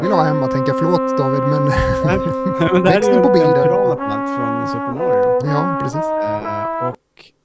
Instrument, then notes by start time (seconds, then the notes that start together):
trombone
0.00 C4
2.99 B3
3.97 C#4
4.96 B3
5.44 C#4
5.92 D#4
6.43 E4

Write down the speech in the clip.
vill ha hemma, tänker jag. Förlåt David, men, Nej, men det här är ju en, på bilden. en från Super Mario. Ja, precis. Eh, och